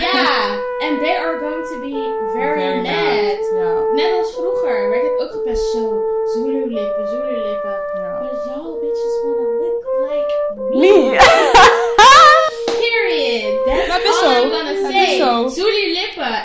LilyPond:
\new Staff \with { instrumentName = "horn" } { \time 4/4 \tempo 4 = 125 b'1 | a'2 gis'4 a'4~ | a'4 b'2 a'4~ | a'2 d''2~ |
d''2 ais'2~ | ais'8 c''8 d''4 c''4. ais'8~ | ais'4 c''4 ais'2 | c''4 ais'4 a'8 g'8 fis'4 | }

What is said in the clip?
Ja, and they are going to be very, mad. Net als vroeger werd ik ook gepest zo, Zulu lippen, Zulu lippen. But y'all bitches wanna look like me. Period. That's Dat is all zo. I'm gonna Dat say. Zulu lippen.